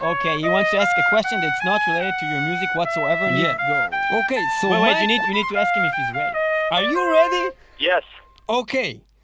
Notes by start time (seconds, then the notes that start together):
0.00 C#5
0.43 D#5
0.79 F5
1.23 F#5
1.60 G#5
2.00 F#5
2.84 E5
3.58 F5
3.91 G5
4.35 A5
5.32 B5
5.42 C6
5.54 F5
5.92 G5
6.13 F5
6.33 D#5
6.76 D5
6.94 C5